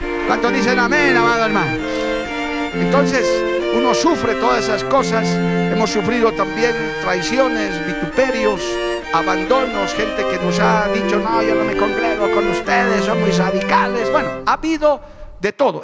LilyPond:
<<
  \new Staff \with { instrumentName = "violin" } { \time 4/4 \tempo 4 = 133 ais'2 f''4 g''4 | f''2. c''4 | d''4 e''2 f''4~ | f''2 g''2~ |
g''2 a''4 ais''4 | g''4 f''4 dis''4 d''4~ | d''4 c''4 g''4 f''4 | e''4 d''2 e''4 | }
  \new Staff \with { instrumentName = "violin" } { \time 4/4 f'4 g'4 ais'2 | c''4 ais'4 a'4 c''4 | ais'4 g'2 a'4~ | a'4 ais'2.~ |
ais'2 c''4 d''4 | ais'4 c''8 d''4 c''4. | b'4 g'2 a'8 b'8 | c''2 b'4 c''4 | }
  \new Staff \with { instrumentName = "viola" } { \time 4/4 d'4. dis'8 f'4 dis'4~ | dis'4 d'4 c'4 f'4~ | f'4 c'2.~ | c'4 d'4 dis'2~ |
dis'2. f'4 | dis'4. d'8 dis'8 g'8 gis'4 | g'8 f'8 e'4 d'8 e'8 f'4 | g'4 a'4 g'2 | }
  \new Staff \with { instrumentName = "cello" } { \time 4/4 ais8 a8 g4 d4 dis4 | a4 ais4 f4 a4 | ais4 c'4 c4 f4~ | f4 ais4 dis2 |
dis'4 d'4 c'4 ais4 | dis'4 a8 b8 c'4 f4 | g4 c4 b4 a4 | g4 f4 g4 c4 | }
>>